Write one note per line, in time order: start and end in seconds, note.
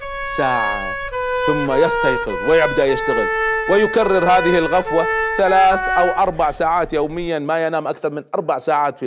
0.00 1.11 C#5
1.11 1.68 B4
1.69 2.26 A#4
2.28 2.85 B4
2.87 3.98 A4
3.98 4.84 B4
4.84 5.42 A4
5.44 5.68 G#4
5.68 6.26 F#4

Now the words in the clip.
ساعة ثم يستيقظ ويبدأ يشتغل ويكرر هذه الغفوة ثلاث أو أربع ساعات يوميا ما ينام أكثر من أربع ساعات في